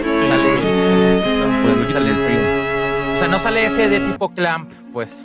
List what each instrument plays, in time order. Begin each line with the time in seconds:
0.00 cello A3, viola C#4, violin E4 C#5
0.31 cello G#3
0.61 cello F#3, violin A4 D#5
1.22 cello G#3, viola C4, violin G#4
1.50 violin E5
1.78 cello C#3, viola C#4
3.61 cello C#4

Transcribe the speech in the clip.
Sí, sale, su carro. Chiquito, o sea, sale el o sea, no sale ese de oh. tipo clamp, pues.